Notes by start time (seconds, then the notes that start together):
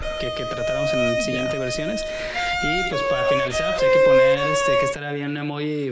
0.02 D#5
2.33 F5
2.92 C#5
3.50 D#5
3.78 C5
4.36 C#5